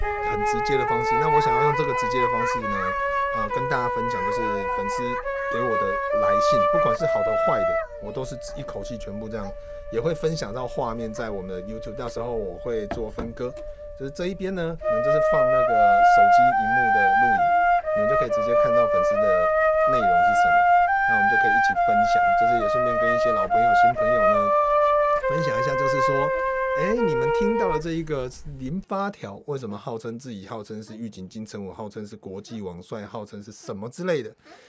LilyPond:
\new Staff \with { instrumentName = "flute" } { \time 4/4 \tempo 4 = 69 gis'4 a'4 b'4 cis''4 | b'2 cis''4 d''4 | e''4 d''2.~ | d''1~ |
d''4 dis''4 f''4 g''4 | f''8 dis''8 d''4 dis''4 f''4 | g''4 f''4 dis''4 f''8 dis''8 | d''4 c''2 ais'4 | }